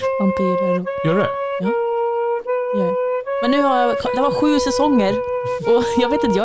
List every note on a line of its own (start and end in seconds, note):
0.00 0.80 C5
0.83 1.61 C#5
1.61 2.41 A#4
2.44 3.23 B4
3.23 4.02 C#5
4.02 5.60 B4
5.60 6.40 A#4